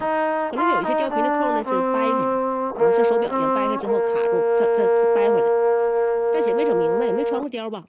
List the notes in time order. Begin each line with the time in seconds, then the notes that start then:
0.00 D#4
0.57 F4
0.83 D#4
1.10 D4
1.64 C4
2.77 A#3
3.28 C4
3.84 A#3